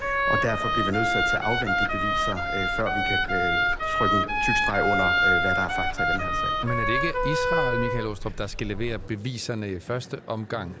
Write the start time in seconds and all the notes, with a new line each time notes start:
0.00 C#5
0.47 D#5
0.92 F5
1.40 F#5
1.65 F5
1.88 D#5
2.35 F5
2.85 F#5
3.28 F5
3.79 D#5
4.28 G#5
4.73 F5
5.68 F#5
5.97 F5
6.18 D#5
6.66 C#5
7.13 B4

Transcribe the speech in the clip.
Og derfor bliver vi nødt til at afvente de beviser, øh, før vi kan øh, trykke en tyk streg under, hvad der er fakta i den her sag. Men er det ikke Israel, Michael Ostrup, der skal levere beviserne i første omgang?